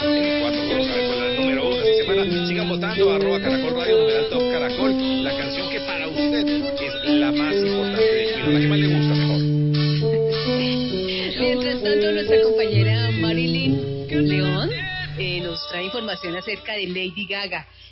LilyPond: \new Staff \with { instrumentName = "tuba" } { \time 4/4 \tempo 4 = 132 d'4. c'8 b4 c'8 b8 | a8 g8 f4. g4 c'8 | b8 a4 b4 c'4 cis'8~ | cis'4. d'4 cis'4 d'8~ |
d'8 g4 a4 d4.~ | d2 a4 b4 | fis4 b4 gis4 a4 | a,4 e4 cis4 d4 | }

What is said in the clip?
En el 4, vamos a ver cuál es la número 1 esta semana. Sigan votando, arroba Caracol Radio, numeral Top Caracol, la canción que para usted es la más importante de o la que más le gusta mejor. Mientras tanto, nuestra compañera Marilyn León eh, nos trae información acerca de Lady Gaga.